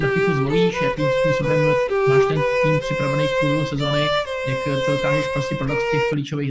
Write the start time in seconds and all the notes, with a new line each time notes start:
0.00 G4
0.49 A4
0.72 B4
0.97 C5
1.42 B4
1.89 G4
2.35 B4
2.80 C5
3.79 D5
4.25 C5
5.67 A#4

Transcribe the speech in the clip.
taktiku zvolíš, jakým způsobem máš ten tým připravený v průběhu sezony, jak to dokážeš prostě prodat v těch klíčových